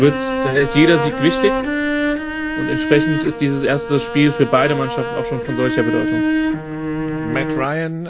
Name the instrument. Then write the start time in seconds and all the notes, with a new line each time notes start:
cello
0.00 C4
0.58 A#3
1.10 C4
1.64 D4
2.17 D#4
3.27 A#3
5.45 D#4
6.53 D#3